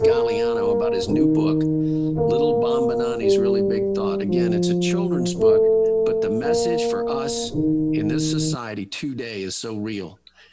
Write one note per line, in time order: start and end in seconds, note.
0.00 1.07 A#3
1.09 2.16 D#3
2.16 3.20 A#3
3.20 4.28 G3
4.28 5.35 F3
5.38 6.42 A3
6.42 7.50 A#3
7.54 8.55 D#3